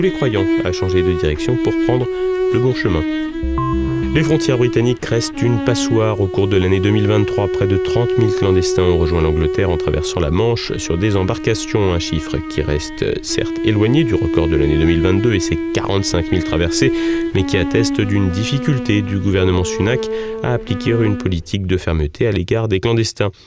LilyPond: \new Staff \with { instrumentName = "viola" } { \time 4/4 \tempo 4 = 90 dis'8 e'8 fis'4 e'4 fis'4 | dis'4 e'2~ e'8 dis'8 | cis'4 fis'2.~ | fis'1 |
dis'1 | e'1 | dis'4 e'4 cis'4 b4~ | b4 a2 b4 | }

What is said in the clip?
les croyants à changer de direction pour prendre le bon chemin. Les frontières britanniques restent une passoire. Au cours de l'année 2023, près de 30 000 clandestins ont rejoint l'Angleterre en traversant la Manche sur des embarcations, un chiffre qui reste certes éloigné du record de l'année 2022 et ses 45 000 traversées, mais qui atteste d'une difficulté du gouvernement Sunak à appliquer une politique de fermeté à l'égard des clandestins.